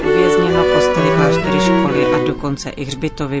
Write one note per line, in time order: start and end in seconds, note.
0.00 0.47 D4
0.00 0.94 F#4
0.00 0.50 F#4
0.00 0.49 A4
0.49 0.95 B3
0.49 1.42 B4
0.49 0.94 D5
0.94 1.41 E3
0.94 1.40 G4
0.94 1.17 C#5
1.18 1.30 D5
1.35 1.45 E5
1.42 1.89 F#3
1.42 1.65 F#4
1.42 1.88 A#4
1.42 1.89 C#5
1.65 1.88 E4
1.89 2.38 B2
1.89 2.37 D#4
1.89 2.36 F#4
1.89 2.35 B4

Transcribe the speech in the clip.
uvězněno, kostely, kláštery, školy a dokonce i hřbitovy